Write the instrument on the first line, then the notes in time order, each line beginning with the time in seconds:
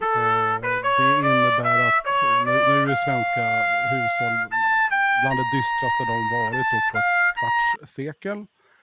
trumpet
0.00 A4
0.62 B4
0.83 C#5
1.22 D5
1.63 E5
2.04 C#5
2.45 D5
2.86 F5
4.50 A5
4.90 G5
5.30 A#5
6.52 A5
6.94 F5
7.36 A#5